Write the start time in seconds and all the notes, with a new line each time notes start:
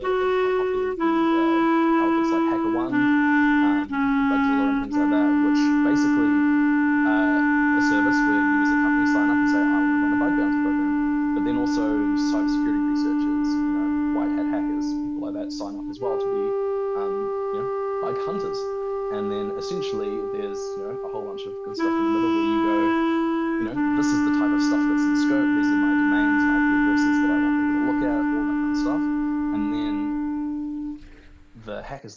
0.01 F#4
0.96 E4
2.89 D4
3.89 C#4
4.88 D4
15.97 G4
21.77 E4
23.71 D4